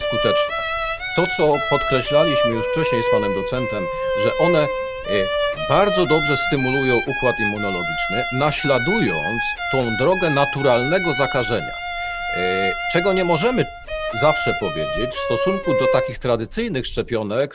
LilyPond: \new Staff \with { instrumentName = "violin" } { \time 4/4 \tempo 4 = 119 d''4 e''4 fis''4 e''4 | d''4 b'2 c''4~ | c''2 d''4 dis''4 | f''4 g''4 gis''4 f''4~ |
f''4 fis''4 gis''4 f''8 fis''8 | gis''4 fis''2 f''4~ | f''2.~ f''8 dis''8 | f''4 dis''4 cis''4 c''4 | }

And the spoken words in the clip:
skuteczne. To, co podkreślaliśmy już wcześniej z panem docentem, że one bardzo dobrze stymulują układ immunologiczny, naśladując tą drogę naturalnego zakażenia. Y, czego nie możemy zawsze powiedzieć w stosunku do takich tradycyjnych szczepionek,